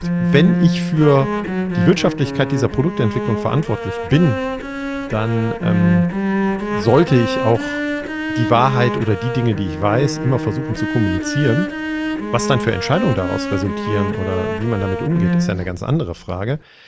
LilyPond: \new Staff \with { instrumentName = "cello" } { \time 4/4 \tempo 4 = 123 f2 ais8 gis8 fis8 f8 | dis8 cis4 gis2 ais8~ | ais8 c'4 cis'4 ais4 f8~ | f8 g4 gis8 ais8 c'4 d'8~ |
d'8 dis'4 gis4 ais4 dis8~ | dis2 dis'4 d'4 | dis'4 gis4 ais8 c'8 cis'4 | gis4 a4 ais4 f4 | }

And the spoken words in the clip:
wenn ich für die Wirtschaftlichkeit dieser Produktentwicklung verantwortlich bin, dann ähm, sollte ich auch die Wahrheit oder die Dinge, die ich weiß, immer versuchen zu kommunizieren. Was dann für Entscheidungen daraus resultieren oder wie man damit umgeht, ist ja eine ganz andere Frage.